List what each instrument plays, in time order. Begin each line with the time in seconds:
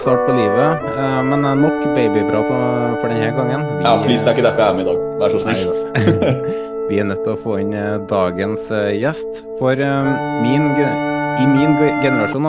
0.00 tuba B3, trombone F#4, horn B4, trumpet D5
0.79 tuba C#4, trombone E4, horn A4, trumpet E5
1.56 tuba D4, trombone D4, trumpet F#5
3.10 tuba D3
4.63 tuba A3, trombone C#4, trumpet E5
10.01 tuba D3, trombone D4, trumpet F#5
11.56 tuba D4, trumpet F5